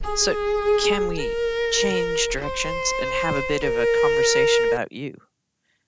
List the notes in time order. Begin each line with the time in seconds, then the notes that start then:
0.03 G#4
1.17 A#4
2.43 C5
3.62 A#4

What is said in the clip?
So, can we change directions and have a bit of a conversation about you.